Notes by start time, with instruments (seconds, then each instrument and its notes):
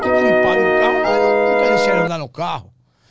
0.00 tuba B3, trombone D#4, horn F#4, trumpet D#5
0.53 tuba A#3
1.04 tuba G#3, horn B4, trumpet F5